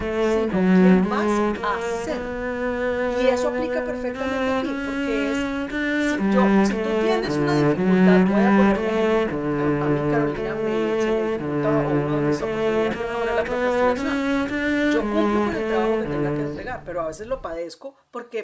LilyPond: \new Staff \with { instrumentName = "cello" } { \time 4/4 \tempo 4 = 116 a4 fis4 gis4 ais4 | b1 | c'4 cis'2 d'4 | g4 a4 d4 fis4 |
g4 a4 d2 | a2 d2 | a4 ais4 b4 cis'4 | d'4 gis4 a4 d4 | }